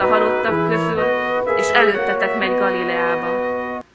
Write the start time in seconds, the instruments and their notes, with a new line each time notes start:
0.00 tuba B3, trombone D#4, horn F#4, trumpet B4
0.47 tuba E3, trombone E4, horn G#4
0.71 horn A#4, trumpet C#5
0.93 tuba B3, trombone F#4, horn B4, trumpet D#5
1.45 tuba A#3, trombone G#4, trumpet E5
1.69 tuba G#3
1.91 tuba A#3, trombone F#4, horn C#5, trumpet F#5
2.19 trumpet E5
2.39 tuba B3, horn B4, trumpet D#5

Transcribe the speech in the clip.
a halottak közül, és előttetek megy Galileába.